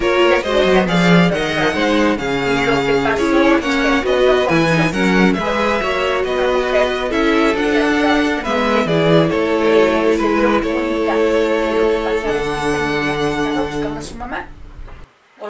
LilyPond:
<<
  \new Staff \with { instrumentName = "violin" } { \time 4/4 \tempo 4 = 137 cis''4 dis''4 f''4 fis''4~ | fis''4 f''2~ f''16 cis''8.~ | cis''16 fis''4 dis''4 gis''4 fis''8.~ | fis''16 e''2 dis''4.~ dis''16~ |
dis''16 e''4 fis''2 e''8.~ | e''16 d''4 cis''2 b'8.~ | b'16 cis''2.~ cis''8. | fis''1 | }
  \new Staff \with { instrumentName = "violin" } { \time 4/4 ais'4 c''4 d''4 dis''4 | c''4 gis'2.~ | gis'16 cis''4 b'2 ais'8.~ | ais'16 b'4 cis''4 b'4.~ b'16~ |
b'16 a'2. b'8.~ | b'16 gis'4 a'2 b'8.~ | b'16 a'2.~ a'8.~ | a'1 | }
  \new Staff \with { instrumentName = "viola" } { \time 4/4 f'4 fis'4 gis'4 ais'4 | dis'4 cis'2~ cis'16 e'8.~ | e'16 cis'4 fis'4 e'8 dis'8 cis'8.~ | cis'16 gis'4 fis'2~ fis'8.~ |
fis'16 e'4 d'2 b8.~ | b16 e'2.~ e'8.~ | e'1 | d'1 | }
  \new Staff \with { instrumentName = "cello" } { \time 4/4 ais4 gis8 fis8 f4 dis4 | gis4 cis2~ cis16 cis'8.~ | cis'16 ais4 b4 e4 fis8.~ | fis16 gis4 ais4 b4.~ b16~ |
b16 cis'4 d'2 gis8.~ | gis16 e4 a2 gis8.~ | gis16 a2.~ a8. | d1 | }
>>